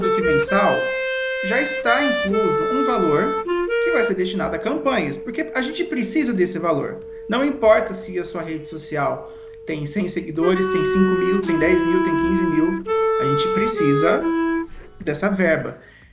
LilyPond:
\new Staff \with { instrumentName = "clarinet" } { \time 4/4 \tempo 4 = 131 a'8 ais'8 c''2. | d''4 a'2~ a'8 f'8 | ais'4 a'2.~ | a'1~ |
a'1~ | a'2~ a'8. g'16 fis'4~ | fis'4 e'2. | a'2 gis'4 e'4 | }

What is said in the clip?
do FII mensal, já está incluso um valor que vai ser destinado a campanhas, porque a gente precisa desse valor. Não importa se a sua rede social tem 100 seguidores, tem 5 mil, tem 10 mil, tem 15 mil, a gente precisa dessa verba.